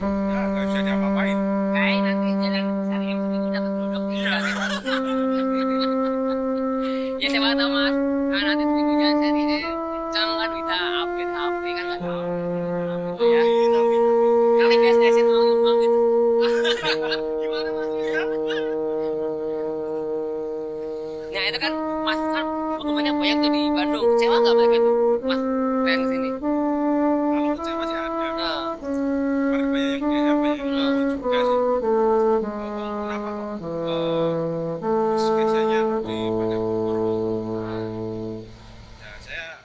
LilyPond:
\new Staff \with { instrumentName = "bassoon" } { \time 4/4 \tempo 4 = 50 g1 | c'2 cis'4 d'4 | e'4 f'4 f4 ais4~ | ais2 dis2~ |
dis2 dis'4 d'4 | ais4 c'4 d'4 e'4 | cis'4 d'8 cis'8 b8 a8 gis4 | e4 a4 a,2 | }